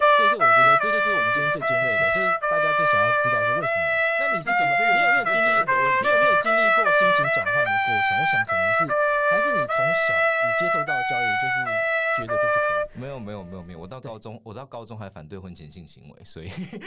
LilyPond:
\new Staff \with { instrumentName = "trumpet" } { \time 4/4 \tempo 4 = 149 d''4 e''4 d''2 | e''2 d''2~ | d''4 e''2 f''4~ | f''4 e''4 c''4 d''4 |
e''4 d''4 e''8 d''8 g''4~ | g''4 e''4 d''2 | e''2. fis''4~ | fis''4 e''4. d''4. | }